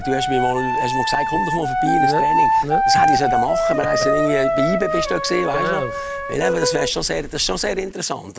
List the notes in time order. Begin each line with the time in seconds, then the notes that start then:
0.00 F#5
0.53 A5
1.61 F#5
1.86 G5
2.11 A5
2.69 G5
3.19 F#5
3.46 E5
3.73 D#5
4.26 E5
4.78 D#5
5.04 C#5
6.39 B4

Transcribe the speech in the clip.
Du hast mir mal, hast mir gesagt, komm doch mal vorbei in das Ja. Training. Ja. Das hätte ich sollen machen. Wir haben irgendwie bei IBE bist du da gesehen, weißt Genau. du? noch? Das schon sehr, das ist schon sehr interessant.